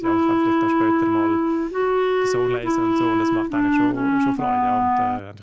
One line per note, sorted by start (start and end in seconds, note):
0.00 1.71 E4
1.71 2.58 F#4
2.62 3.49 E4
3.49 3.92 D4
3.92 4.36 C#4
4.36 5.19 B3